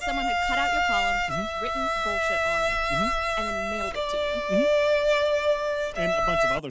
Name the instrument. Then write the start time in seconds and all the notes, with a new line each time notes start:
violin
0.00 F5
1.30 E5
3.94 D5
5.95 E5